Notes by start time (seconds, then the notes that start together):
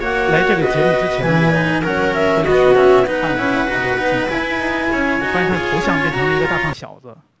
0.00 A#3 F#4 C#5 F#5
0.60 B3 B4 D#5
1.21 E3 E4 G#5
1.52 D#4
1.82 F#3 C#4 A#4 F#5
2.14 E5
2.43 B3 F#4 D#5
2.49 B3
2.75 C#4 E5
3.07 D#4 B4 F#5
3.37 C#4 E4
3.67 D#4 F#4
3.97 B3 D#4
4.28 E4 G#5
4.59 D#4
4.91 C#4 C#5
5.20 D#4 F#4
5.53 F4 G#4
5.81 C#4 F4
6.11 F#4 A#5
6.43 F4